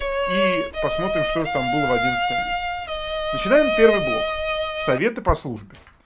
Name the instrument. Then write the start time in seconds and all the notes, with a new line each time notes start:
violin
0.00 C#5
0.73 D#5
1.44 F5
2.87 D#5